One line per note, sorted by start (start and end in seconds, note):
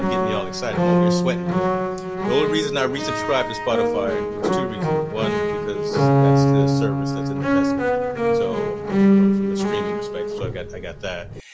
0.00 0.74 F#3
0.76 1.51 F3
1.52 2.23 F#3
2.23 2.96 G#3
2.96 3.70 D#4
3.70 4.07 A#3
4.07 4.44 G#3
4.47 4.82 F#3
4.82 5.19 D#3
5.21 5.95 G#3
5.96 7.41 C#3
7.41 7.78 C#4
7.78 8.15 B3
8.16 8.52 A#3
8.52 8.89 G#3
8.90 9.64 G3
9.64 10.38 G#3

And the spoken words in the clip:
You get me all excited. I'm over here sweating and doing. The only reason I resubscribed to Spotify, there was two reasons. One, because that's the service that's in the Tesla. So from from a streaming perspective, so I got I got that,